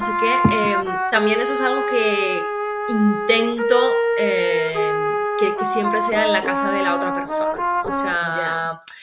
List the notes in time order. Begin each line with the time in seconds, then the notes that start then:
0.00 F4
0.86 F#4
1.13 G#4
3.57 A#4
4.74 G#4
5.57 F#4
5.83 F4
6.14 D#4
6.45 C#4
7.28 D#4
7.56 F4
7.87 C#4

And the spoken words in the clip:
sé qué, eh, también eso es algo que intento eh, que, que siempre sea en la casa de la otra persona. O sea,